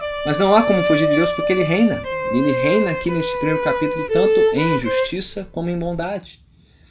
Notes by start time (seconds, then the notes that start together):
0.00 D5
2.03 C5
3.07 B4
4.08 A4
4.56 B4
4.84 C5